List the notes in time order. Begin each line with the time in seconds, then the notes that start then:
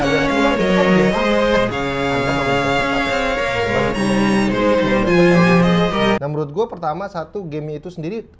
0.00 A#3 C#4 C#5 F#5
0.28 G#3 F5
0.56 F#3 A#4 D#5
1.12 G#3 G#4 C5
1.70 C#3 C#5 F5
2.81 C#4
3.10 C4
3.36 A#3 A#4
3.66 G#3
3.94 G3 D#4 A#5
4.49 G#3 C5
4.80 G3
5.06 F3 F4 G#5
5.34 G4
5.62 G#4 D#5
5.91 G3 G4 A#4